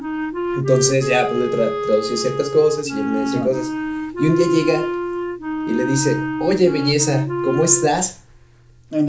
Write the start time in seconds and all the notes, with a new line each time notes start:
0.00 D#4
0.32 F4
0.62 G4
0.98 G#4
2.85 C#4
3.48 D#4
4.13 F4
5.38 D#4
6.61 C#4
6.95 D#4
7.26 F4